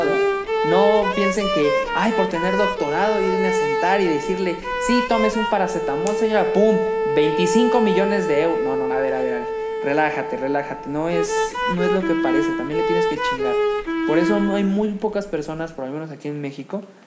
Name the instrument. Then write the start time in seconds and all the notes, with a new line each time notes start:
violin
0.00 G4
0.46 A4
1.02 B4
1.12 C#5
1.40 D5
1.62 C5
1.85 A#4
2.07 A4
2.33 B4
2.76 A4
4.63 B4
5.09 C5
5.32 A#4
5.54 A4
11.10 G#4
11.27 A4
11.53 B4
11.77 G#4
12.01 E4
12.71 A4
13.16 B4
13.38 G#4
13.85 E4